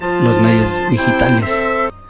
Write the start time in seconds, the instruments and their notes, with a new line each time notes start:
0.00 bassoon F3, clarinet F4, viola C5, trumpet A5
0.94 bassoon C3, clarinet E4, trumpet G5
1.41 bassoon C4, clarinet A4, trumpet E5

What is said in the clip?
los medios digitales.